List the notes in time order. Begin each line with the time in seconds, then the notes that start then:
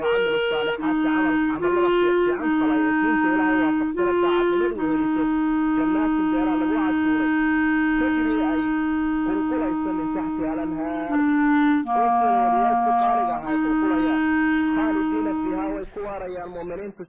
0.00 A#4
0.78 D#4
1.59 F4
2.38 D#4
3.93 F4
4.75 D#4
11.07 D4
11.84 A#3
13.42 D#4